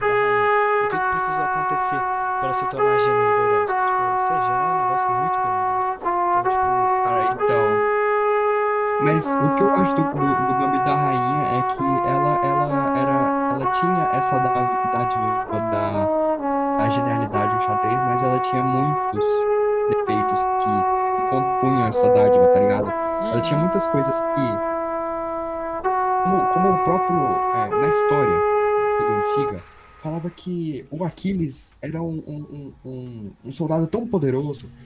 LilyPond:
\new Staff \with { instrumentName = "trombone" } { \time 4/4 \tempo 4 = 65 gis'4 fis'2 gis'4 | fis'2~ fis'8 f'8 fis'4 | gis'2 cis'4 fis'4~ | fis'8. f'4 cis'4 fis'4~ fis'16~ |
fis'8. e'8 dis'8 cis'4 fis'4~ fis'16~ | fis'8. gis'4 fis'2 b16~ | b8. e'2.~ e'16 | fis'2 gis'2 | }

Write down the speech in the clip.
da Rainha. O que, que precisou acontecer para se tornar gênio de verdade? Tipo, ser gênio é um negócio muito grande, né? Então, tipo. Cara, então. Mas o que eu acho do, do, do Gambi da Rainha é que ela, ela era. Ela tinha essa dádiva da, da genialidade no xadrez, mas ela tinha muitos defeitos que, que compunham essa dádiva, tá ligado? Uhum. Ela tinha uhum. muitas coisas que. Como, como o próprio. É, na história antiga, falava que o Aquiles era um, um, um, um, soldado tão poderoso,